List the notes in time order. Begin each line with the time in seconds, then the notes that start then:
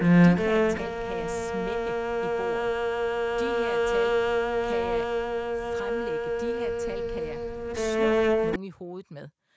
0.00 F3
0.36 A3
0.77 A#3
7.75 A3